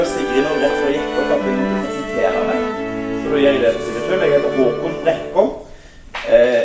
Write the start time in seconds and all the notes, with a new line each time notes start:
0.00 B3 D4 G4 G5
0.50 A4
0.94 A3 B4 F#5
1.39 G3 E5
1.84 A3 A4
2.31 B3
2.75 A2 C#4
3.22 G4
3.42 D5
3.66 D3 A3 F#4